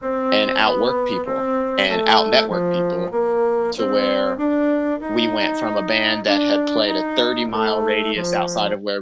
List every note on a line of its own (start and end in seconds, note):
0.01 0.63 C4
0.63 1.25 B3
1.25 1.87 C4
1.88 2.49 A3
2.49 3.11 F3
3.11 3.73 A#3
3.77 4.37 C4
4.37 5.00 D4
5.00 6.25 D#4
6.26 6.85 D4
6.85 7.48 D#4
7.52 8.14 A3
8.15 8.75 F3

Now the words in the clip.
and outwork people and out network people to where we went from a band that had played a 30 mile radius outside of where